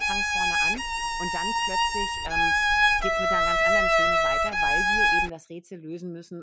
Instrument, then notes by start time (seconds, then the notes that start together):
violin
0.00 G#5
0.77 A#5
2.30 G#5
3.01 E5
4.52 G#5